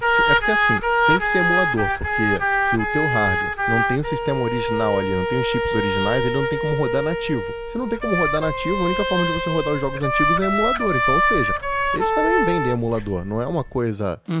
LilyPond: \new Staff \with { instrumentName = "oboe" } { \time 4/4 \tempo 4 = 150 ais'4 gis'4 ais'4 gis'4~ | gis'8 g'8 gis'4 g'4 gis'4~ | gis'4 g'4 ais'2~ | ais'1~ |
ais'1 | d''4 c''2.~ | c''4 d''4 e''4 d''4~ | d''4 cis''4 a'2 | }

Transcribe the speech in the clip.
é porque assim, tem que ser emulador, porque se o teu hardware não tem o sistema original ali, não tem os chips originais, ele não tem como rodar nativo. Se não tem como rodar nativo, a única forma de você rodar os jogos antigos é emulador. Então, ou seja, eles também vendem emulador, não é uma coisa,